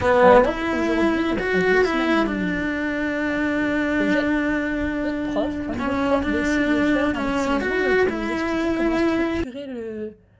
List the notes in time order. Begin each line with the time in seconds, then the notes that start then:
0.00 B3
0.44 E4
1.39 F#4
1.84 E4
2.26 D4
5.79 C#4
6.22 D4
7.14 C#4
7.60 F#4
8.09 E4